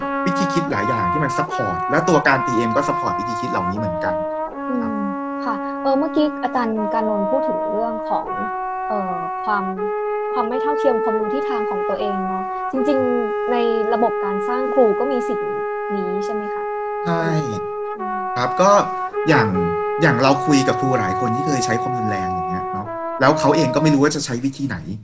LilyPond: \new Staff \with { instrumentName = "trombone" } { \time 4/4 \tempo 4 = 80 cis'4 f'4 fis'4 f'4~ | f'4 dis'4 cis'2~ | cis'4 dis'2 fis'4~ | fis'4 gis'4 a'4 gis'4 |
fis'4 gis'2.~ | gis'1 | fis'4. gis'16 a'16 gis'4 fis'4~ | fis'2~ fis'8 e'8 dis'4 | }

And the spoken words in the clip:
วิธีคิดหลายอย่างที่มัน support และตัวการตีเองก็ support วิธีคิดเหล่านี้เหมือนกัน ครับค่ะเออเมื่อกี้อาจารย์การนนพูดถึงเรื่องของเอ่อความความไม่เท่าเทียมความรู้ที่ทางของตัวเองเนาะจริง ๆ ในระบบการสร้างครูก็มีสิ่งนี้ใช่ไหมคะใช่ครับก็อย่างอย่างเราคุยกับครูหลายคนที่เคยใช้ความรุนแรงอย่างเงี้ยเนาะแล้วเขาเองก็ไม่รู้ว่าจะใช้วิธีไหน